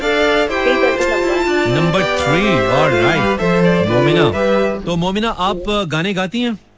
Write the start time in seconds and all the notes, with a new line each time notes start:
0.00 D4 A4 D5 F5
0.47 E4 G4 C5 G5
0.96 F4 A5
1.22 E4
1.45 D4 D5
1.69 C4
1.93 B3 G4 G5
2.18 F5
2.40 C4 C5 E5
2.67 B3
2.89 A3 F4 F5
3.13 G3 G4 B4
3.38 F3 A4 C5 E5
3.63 D5
3.85 D3 F4 B4
4.11 A4
4.32 G3 G4 B4 E5